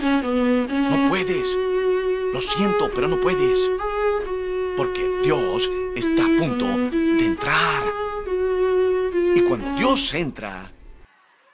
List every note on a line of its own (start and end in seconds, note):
0.00 0.22 C#4
0.22 0.66 B3
0.68 1.12 C#4
1.12 2.45 F#4
2.47 2.91 G#4
2.93 3.78 F#4
3.78 4.23 G#4
4.25 6.01 F#4
6.01 6.45 E4
6.45 6.89 B3
6.92 7.36 E4
7.37 8.26 G#4
8.26 9.12 F#4
9.12 9.56 F4
9.60 10.05 C#4